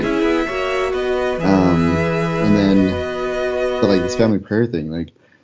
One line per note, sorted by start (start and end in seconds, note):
0.00 0.22 C#4
0.00 0.48 E4
0.00 0.45 G#4
0.00 0.92 E5
0.22 0.44 B3
0.45 0.92 A#3
0.45 1.38 F#4
0.45 0.91 C#5
0.92 1.37 B3
0.92 4.30 B4
0.92 1.38 D#5
1.37 2.72 E3
1.37 2.74 G#4
1.37 2.75 E5
2.74 4.31 B3
2.74 4.31 F#4
2.74 4.31 D#5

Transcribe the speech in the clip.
like um and then but like this family prayer thing like